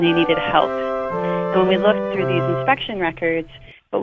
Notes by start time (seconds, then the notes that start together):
0.00 B3 D4 D5 G5
0.28 F5
0.56 C4 G4 C5 E5
1.10 F3 A4 D5
1.63 G3 G4 B4
2.15 C3 C5 E5